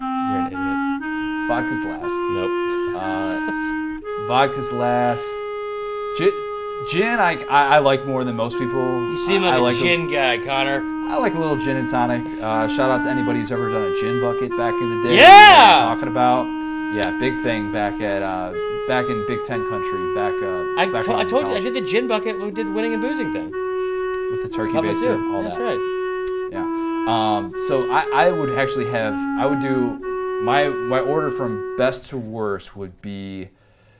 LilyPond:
\new Staff \with { instrumentName = "clarinet" } { \time 4/4 \tempo 4 = 60 c'8 cis'8 dis'4 f'4 dis'4 | gis'1~ | gis'8 f'2 dis'4.~ | dis'8 d'4 g'4 f'4 dis'8~ |
dis'2~ dis'8 gis'4 fis'8~ | fis'2~ fis'8 dis'4 fis'8~ | fis'8 e'4 fis'4 e'4 fis'8 | gis'4 cis'4 fis'2 | }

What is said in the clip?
You're an idiot. Vodka's last. Nope. Vodka's last. Gin, gin I, I, I like more than most people. You seem I, like I a like gin guy, Connor. I like a little gin and tonic. Uh, shout out to anybody who's ever done a gin bucket back in the day. Yeah! Talking about. Yeah, big thing back at uh, back in Big Ten country. Back uh, I, back to- I in told you I did the gin bucket when we did the winning and boozing thing. with the turkey baster, all That's that. right. Yeah. Um, so I, I would actually have I would do my my order from best to worst would be